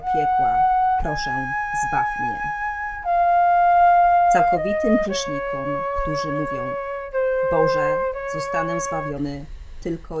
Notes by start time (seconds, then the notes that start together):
0.00 F#5
1.02 G#5
3.04 F5
4.56 D#5
5.08 C#5
7.12 C5
8.13 C#5